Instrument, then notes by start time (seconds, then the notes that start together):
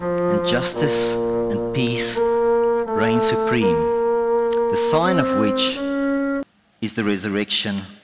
bassoon
0.00 F3
0.73 A#2
2.14 A#3
2.85 A3
3.60 A#3
5.01 C4
5.73 C#4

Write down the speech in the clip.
and justice and peace reign supreme the sign of which is the resurrection